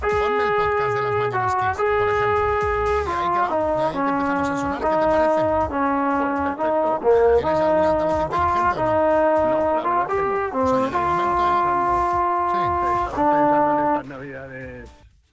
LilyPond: \new Staff \with { instrumentName = "trombone" } { \time 4/4 \tempo 4 = 137 gis'2. fis'4 | gis'2. f'4 | dis'4 cis'2 dis'4~ | dis'4 cis'2 dis'4 |
ais4 dis'2 f'4 | dis'2~ dis'8 f'8 g'4 | c'4 f'2.~ | f'2 d'2 | }